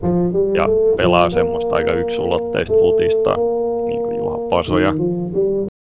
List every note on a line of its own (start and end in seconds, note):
0.02 0.32 F3
0.32 0.64 G3
0.64 0.97 A3
1.01 1.32 F3
1.32 2.65 A#3
2.68 3.34 A3
3.34 4.67 A#3
4.67 4.98 D#3
4.98 5.31 F3
5.34 5.67 G3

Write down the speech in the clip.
ja pelaa semmoista aika yksulotteista futista, niin kuin Juha Pasoja